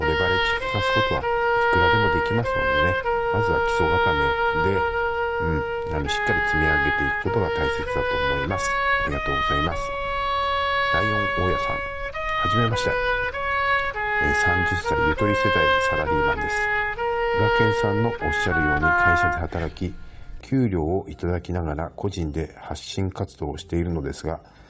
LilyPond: \new Staff \with { instrumentName = "oboe" } { \time 4/4 \tempo 4 = 99 ais'4 c''4 ais'2 | c''4 ais'2.~ | ais'2 gis'2 | ais'4 b'4 cis''4 dis''4 |
cis''1 | dis''4 b'4 cis''4 gis'4~ | gis'8 ais'8 c''4. ais'8 gis'4 | ais'2 gis'8 fis'8 f'4 | }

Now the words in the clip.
ー、レバレッジ効かすことはいくらでもできますのでね、まずは基礎固めで、うん、あの、しっかり積み上げていくことが大切だと思います。ありがとうございます。ライオン大家さん、はじめまして。えー、30歳ゆとり世代サラリーマンです。裏剣さんのおっしゃるように会社で働き、給料をいただきながら個人で発信活動をしているのですが、